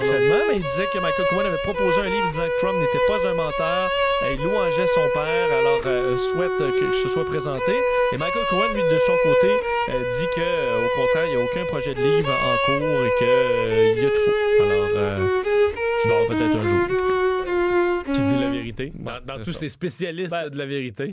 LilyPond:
\new Staff \with { instrumentName = "violin" } { \time 4/4 \tempo 4 = 103 gis'4 cis''2 b'8 ais'8 | b'2 cis''4. b'8~ | b'4 ais'4 fis'2~ | fis'4 b'4 cis''4 b'4~ |
b'8 ais'8 b'2.~ | b'8 gis'8 cis''4 b'4. a'8 | gis'2 fis'8 gis'8 ais'4 | dis'8 f'8 fis'4 f'4 cis'4 | }